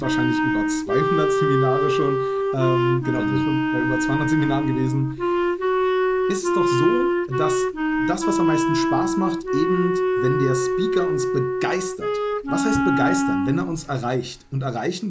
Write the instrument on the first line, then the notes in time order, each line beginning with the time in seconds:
clarinet
0.01 D#4
0.86 G4
2.58 F4
3.00 D#4
5.17 F4
5.58 F#4
6.41 F4
7.28 F#4
7.72 D#4
8.18 E4
9.42 F#4
11.98 G#4
12.43 C#4